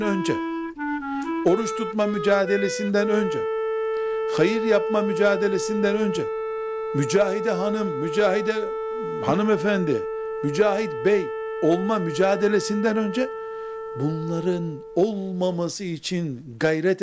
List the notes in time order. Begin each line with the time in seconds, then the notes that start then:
0.00 E4
0.76 D4
1.00 C#4
1.24 E4
1.46 A4
1.97 G#4
2.43 B4
2.94 A4